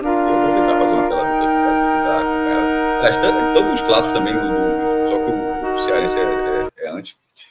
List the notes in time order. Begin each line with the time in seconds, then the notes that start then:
0.00 D4 F4 A#4 F5
1.10 D#4 G5
2.22 F#5
4.44 D#3
5.60 D#4 F#4